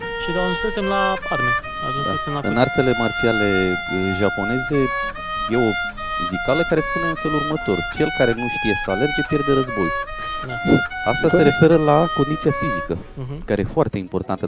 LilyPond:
\new Staff \with { instrumentName = "oboe" } { \time 4/4 \tempo 4 = 149 ais'2 c''4 d''4 | dis''2 f''2~ | f''2.~ f''8. cis''16~ | cis''8. dis''4 f''4 dis''4 f''16~ |
f''8. cis''4 dis''4 f''4 fis''16~ | fis''8. gis''4~ gis''16 fis''4 dis''4 | cis''4 dis''4 f''4 fis''4 | f''4 dis''2 cis''4 | }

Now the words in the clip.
Și ajunsesem la arme, ajunsesem la În cuțit. artele marțiale uh, japoneze e o zicală care spune în felul următor. Cel care nu știe să alerge pierde războiul. Da. Asta se Corect. referă la condiția fizică, Mhm. care e foarte importantă.